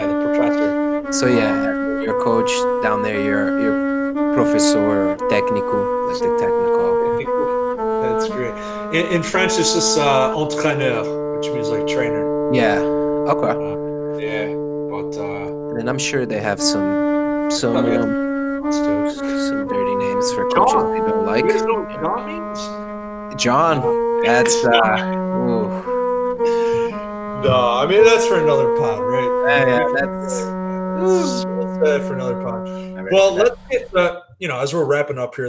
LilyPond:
\new Staff \with { instrumentName = "bassoon" } { \time 4/4 \tempo 4 = 58 d'4 cis'4 b4 cis'4 | d'4 b4 ais4 b8 a8 | gis4 a4 d2~ | d1 |
d'4 cis'4 d'8 cis'8 b4 | a4 gis2 ais4 | fis4 b8 ais8 gis4 ais4 | b4 fis2. | }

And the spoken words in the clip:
yeah? the professor. So yeah, um, when you're a coach down there, you're you're professor technical, like the technical. Technical. That's great. In, in French, it's just uh, entraîneur, which means like trainer. Yeah. Okay. Uh, yeah, but uh, and then I'm sure they have some some um, some dirty names for coaches John. they don't like. You know what John means? John. Uh, that's uh. ooh. No, I mean that's for another pod, right? Yeah, yeah that's. Let's, for another pod. Well, let's get uh, you know as we're wrapping up here.